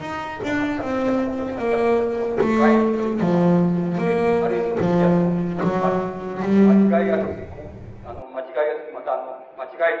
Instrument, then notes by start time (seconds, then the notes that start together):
double bass
0.00 D#4
0.43 D4
0.81 C4
1.58 A#3
2.40 A3
3.20 F3
3.97 A#3
4.80 F3
5.63 F#3
6.42 G3